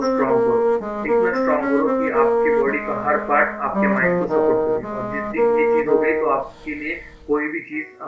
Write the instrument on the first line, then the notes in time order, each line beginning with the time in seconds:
bassoon
0.00 C4
0.27 A#3
0.80 G#3
1.06 A#3
1.31 C4
1.59 C#4
1.85 C4
2.13 A#3
2.65 G#3
3.73 G3
4.00 F3
4.27 D#3
4.81 G#3
5.35 A#3
5.84 D#3